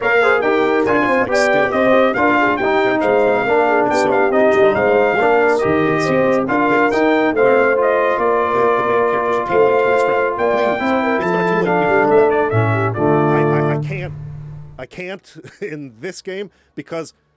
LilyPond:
<<
  \new Staff \with { instrumentName = "trumpet" } { \time 4/4 \tempo 4 = 139 f''4 g''4 gis''4 g''4 | dis''4 f''4 g''4 f''4~ | f''4 g''8 f''8 dis''4 f''4~ | f''4 dis''2 f''4 |
g''4 f''4 dis''4 d''4~ | d''2 f''2 | g''2 a''4 f''4 | e''8 d''8 e''4 d''2 | }
  \new Staff \with { instrumentName = "horn" } { \time 4/4 cis''8 c''8 ais'4. c''8 d''4 | c''4 ais'8 gis'8 g'4 c''4 | ais'8 gis'8 g'2 c''4 | ais'2 c''4 ais'4~ |
ais'4 c''2 ais'4~ | ais'2 c''2 | d''4 c''8 ais'8 a'2~ | a'4. g'8 f'2 | }
  \new Staff \with { instrumentName = "trombone" } { \time 4/4 ais'8 gis'8 g'4 f'4 g'4~ | g'4 f'4 dis'2 | d'2 dis'2 | d'4 g'2 f'4 |
dis'4 c'4 f'2~ | f'1~ | f'4 e'2 d'4~ | d'4 cis'4 a2 | }
  \new Staff \with { instrumentName = "tuba" } { \time 4/4 ais4 dis'4 d'8 c'8 b4 | c'4 d'4 dis'4 gis4 | ais4 b4 c'8 g8 gis4 | ais4 dis4 c'4 d'4 |
dis'4 a2 ais4~ | ais2 a2 | ais4 c'4 f4. g8 | a4 a,4 d2 | }
>>